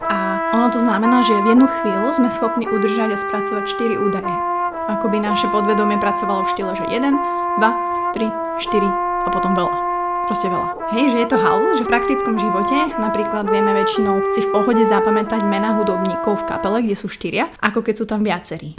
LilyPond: \new Staff \with { instrumentName = "trombone" } { \time 4/4 \tempo 4 = 114 e'2 f'4 e'4~ | e'4 g'2. | f'4 e'4 f'2~ | f'8 e'4 f'2 e'8~ |
e'8 f'2.~ f'8~ | f'8 e'4 a'4 g'4 f'8~ | f'8 e'4 a'4 g'4. | a'4 e'2. | }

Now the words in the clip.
A ono to znamená, že v jednu chvíľu sme schopní udržať a spracovať 4 údaje. Ako by naše podvedomie pracovalo v štýle, že 1, 2, 3, 4 a potom veľa. Proste veľa. Hej, že je to halus, že v praktickom živote napríklad vieme väčšinou si v pohode zapamätať mena hudobníkov v kapele, kde sú štyria, ako keď sú tam viacerí.